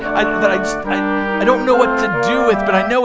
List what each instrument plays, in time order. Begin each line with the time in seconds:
0.00 bassoon D3, clarinet A3, oboe F#4, flute D5
0.82 bassoon G3, clarinet D4, oboe G4, flute A#4
1.28 clarinet D#4
1.67 bassoon A3, clarinet C4, oboe F4, flute C5
2.11 clarinet A#3, bassoon A#3, flute D5
2.49 bassoon G3, oboe G4, flute E5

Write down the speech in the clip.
I, I, that I just, I, I don't know what to do with, but I know